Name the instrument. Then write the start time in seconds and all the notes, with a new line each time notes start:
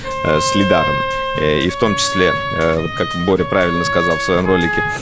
oboe
0.03 C5
1.67 C#5
2.76 D#5
3.37 C#5
4.43 G#4